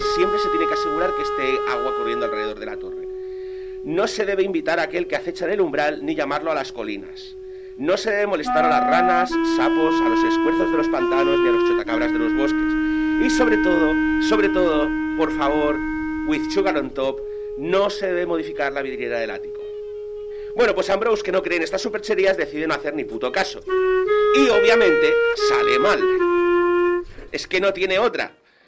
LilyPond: \new Staff \with { instrumentName = "clarinet" } { \time 4/4 \tempo 4 = 71 gis'2. fis'4~ | fis'1~ | fis'2 b4 e'4~ | e'4 f'4 dis'2~ |
dis'1 | gis'1~ | gis'1 | fis'8 gis'8 ais'4 gis'8. fis'16 f'4 | }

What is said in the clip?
Siempre se tiene que asegurar que esté agua corriendo alrededor de la torre. No se debe invitar a aquel que acecha en el umbral ni llamarlo a las colinas. No se debe molestar a las ranas, sapos, a los esfuerzos de los pantanos ni a los chotacabras de los bosques. Y sobre todo, sobre todo, por favor, with sugar on top, no se debe modificar la vidriera del ático. Bueno, pues Ambrose, que no cree en estas supercherías, decide no hacer ni puto caso. Y obviamente sale mal. Es que no tiene otra.